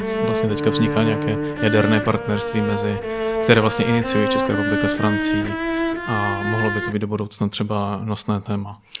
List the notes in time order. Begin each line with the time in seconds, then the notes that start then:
0.00 A3
0.47 D3
1.56 D4
2.06 A#3
3.02 A3
3.55 A#3
4.02 C4
4.50 D4
4.97 D#4
5.48 E4
5.96 F4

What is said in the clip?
vlastně teďka vzniká nějaké jaderné partnerství mezi které vlastně iniciují Česká republika s Francií a mohlo by to být do budoucna třeba nosné téma.